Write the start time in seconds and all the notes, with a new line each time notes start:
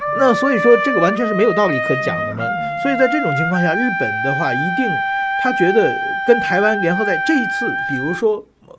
0.00 D5
1.16 D#5
2.39 F5
3.52 G5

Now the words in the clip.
那所以说这个完全是没有道理可讲的嘛。所以在这种情况下，日本的话一定他觉得跟台湾联合在这一次，比如说